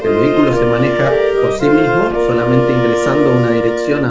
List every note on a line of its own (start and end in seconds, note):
0.00 0.50 A3
0.00 1.06 F4
0.00 0.52 C5
0.00 0.54 D#5
0.50 1.02 A#3
0.50 1.59 A#4
0.50 1.33 D5
1.06 1.33 A3
1.06 1.58 G4
1.33 1.59 G3
1.33 1.60 D#5
1.59 2.12 A3
1.59 4.06 F4
1.59 2.11 C5
1.59 2.11 F5
2.11 4.06 A#3
2.11 4.06 A#4
2.11 4.06 D5